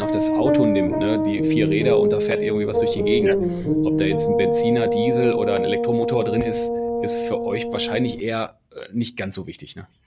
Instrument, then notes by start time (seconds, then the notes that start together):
tuba
0.00 D#4
0.45 D4
0.91 D#4
1.36 D#3
1.79 G#3
2.73 A#3
2.97 G#3
3.21 G3
3.39 F3
3.65 D#3
4.09 A#3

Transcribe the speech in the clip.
auf das Auto nimmt, ne, die vier Räder und da fährt irgendwie was durch die Gegend. Ja. Ob da jetzt ein Benziner, Diesel oder ein Elektromotor drin ist, ist für euch wahrscheinlich eher äh, nicht ganz so wichtig, ne?